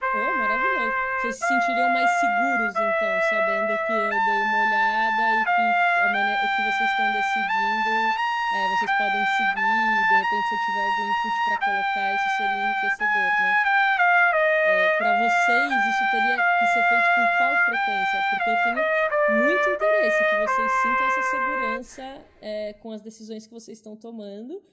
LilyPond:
\new Staff \with { instrumentName = "trumpet" } { \time 4/4 \tempo 4 = 88 c''2 f''2 | e''2 a''2 | f''4 g''2 a''4 | ais''4 g''4 a''4 ais''4~ |
ais''4 g''2 gis''4 | g''8 f''8 dis''4 f''4 g''4 | f''2 g''4 f''8 dis''8 | d''4 dis''4 c''2 | }